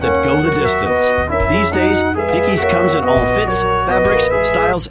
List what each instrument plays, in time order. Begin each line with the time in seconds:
0.00 tuba A#3, trombone C#4, horn C#5, trumpet F#5
0.42 tuba F#3, trombone F#4, horn A#4
0.64 trumpet E5
0.84 tuba B3, horn B4, trumpet D#5
1.28 tuba C#4, trombone E4, horn A#4, trumpet E5
1.50 horn G#4
1.72 tuba D#4, trombone D#4, horn F#4, trumpet F#5
2.14 tuba G#3, trombone G#4, horn B4, trumpet E5
2.57 tuba A#3, trombone F#4, horn C#5
3.01 tuba B3, horn B4, trumpet D#5
3.45 tuba F#3, horn A#4, trumpet C#5
3.86 tuba B3, horn B4, trumpet D#5
4.10 tuba A#3
4.30 tuba G#3, trombone G#4, trumpet E5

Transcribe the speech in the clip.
that go the distance. These days, Dickies comes in all fits, fabrics, styles,